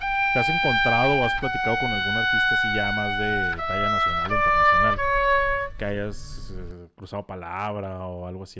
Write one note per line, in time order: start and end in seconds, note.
0.00 1.42 G5
1.42 3.56 F#5
3.57 4.29 E5
4.29 4.96 D5
4.96 5.68 C#5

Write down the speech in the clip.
¿te has encontrado o has platicado con algún artista así ya más de talla nacional o internacional? Que hayas eh, cruzado palabra o algo así.